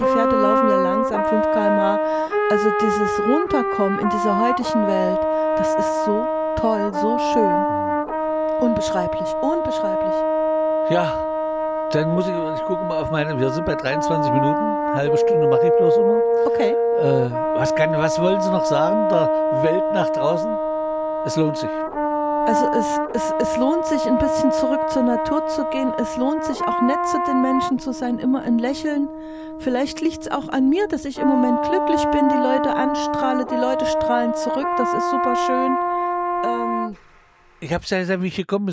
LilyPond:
\new Staff \with { instrumentName = "trombone" } { \time 4/4 \tempo 4 = 52 c'4 dis'4 gis'4 g'8 f'8 | dis'2 d'4 dis'4~ | dis'1 | d'4 ais2 dis'4~ |
dis'2. d'4 | dis'2. f'4 | dis'2. d'4~ | d'4 dis'4 f'2 | }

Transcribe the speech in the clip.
Die Pferde laufen ja langsam, 5 kmh. Also dieses Runterkommen in dieser heutigen Welt, das ist so toll, so schön. Hm. Unbeschreiblich, unbeschreiblich. Ja. Dann muss ich, ich gucke mal auf meine, wir sind bei 23 Minuten, halbe Stunde mache ich bloß immer. Okay. Äh, was kann, was wollen Sie noch sagen, der Welt nach draußen? Es lohnt sich. Also es, es, es lohnt sich ein bisschen zurück zur Natur zu gehen. Es lohnt sich auch nett zu den Menschen zu sein, immer ein Lächeln. Vielleicht liegt's auch an mir, dass ich im Moment glücklich bin, die Leute anstrahle, die Leute strahlen zurück. Das ist super schön. Ähm, Ich habe sehr, sehr wie ich gekommen.